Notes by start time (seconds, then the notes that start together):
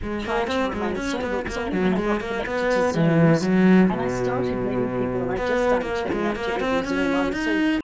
0.02 G#3
0.25 A#3
0.47 C4
0.73 G#3
0.95 C#4
1.21 B3
1.47 A#3
1.72 F#3
1.96 G#3
2.20 A#3
2.45 B3
2.94 E3
3.41 F#3
3.90 B2
5.37 B3
5.81 A#3
6.12 G#3
6.35 A#3
6.60 C4
6.84 C#4
7.32 D#4